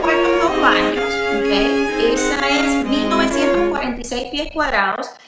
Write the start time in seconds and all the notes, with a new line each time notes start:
0.00 A#3 F4 A#4 C#5
0.47 C4 D#4 G#4 D#5
0.94 C#4 F5
1.44 G#5
1.88 C4 D#4
2.15 F#5
2.37 C#4 F5
2.84 G#3 C4 D#5
3.06 F#4
3.29 A#3 C#4 F4 C#5
3.53 G#3 F4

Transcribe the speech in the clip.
cuartos, 2 baños, ¿ok? Esa es 1946 pies cuadrados